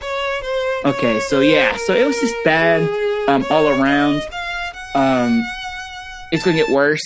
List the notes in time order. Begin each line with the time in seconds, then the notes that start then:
0.01 C#5
0.41 C5
0.87 C#5
1.29 C5
1.72 A#4
2.59 G#4
3.40 C#5
3.85 D#5
4.31 F5
4.73 F#5
6.33 A5